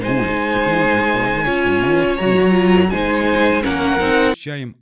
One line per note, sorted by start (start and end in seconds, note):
0.00 1.46 G#3
0.00 1.45 D#4
0.00 1.43 C5
0.00 2.17 G#5
1.43 2.19 C#4
1.43 2.17 F4
1.43 2.88 C#5
2.17 2.91 F#3
2.17 2.50 F#4
2.17 2.89 A#5
2.50 2.86 F4
2.89 3.63 G#3
2.89 3.61 D#4
2.89 3.63 C5
2.89 3.62 G#5
3.61 4.00 A#3
3.61 3.97 C#4
3.61 4.34 A#4
3.61 4.34 F#5
3.99 4.34 C4
3.99 4.34 D#4